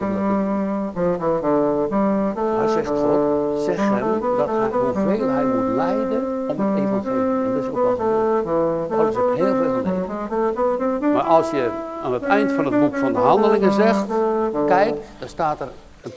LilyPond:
\new Staff \with { instrumentName = "bassoon" } { \time 4/4 \tempo 4 = 128 g2 f8 e8 d4 | g4 a4 d2 | g8 a8 b8 a8 b8 g8 c'4~ | c'2 g4 c'4~ |
c'8 b8 a4 e4 a8 b8 | c'4 fis8 gis8 a8 b8 c'8 d'8 | e'2 cis'4 d'8 cis'8 | b8 a8 g4 a4 d4 | }